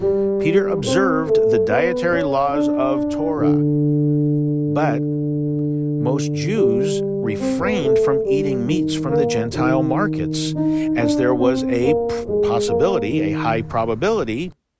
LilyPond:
\new Staff \with { instrumentName = "tuba" } { \time 4/4 \tempo 4 = 142 g2 c'4 a4 | b4 cis'4 d'2 | d1~ | d2.~ d8 g8~ |
g4. c'8 b8 a4 g8~ | g8 dis4 ais4 dis4.~ | dis4 dis'4 d'4 c'4 | ais4 gis4 ais4 dis4 | }